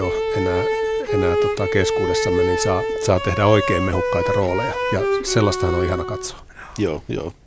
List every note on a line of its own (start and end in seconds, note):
0.00 1.04 A4
1.06 1.57 G#4
1.57 3.14 A4
3.16 3.92 C#5
3.92 4.45 B4
4.47 4.73 A#4
4.73 4.98 B4
4.98 5.24 G4
5.26 6.31 F#4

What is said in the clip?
ole enää enää tota keskuudessamme, niin saa, saa tehdä oikein mehukkaita rooleja. Ja sellaistahan on ihana katsoa. Joo, joo.